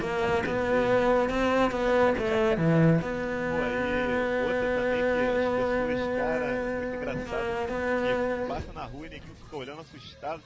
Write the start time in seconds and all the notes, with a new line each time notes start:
0.00 A#3
0.45 B3
1.29 C4
1.71 B3
2.18 A3
2.57 E3
3.01 B3
7.26 A#3
7.68 B3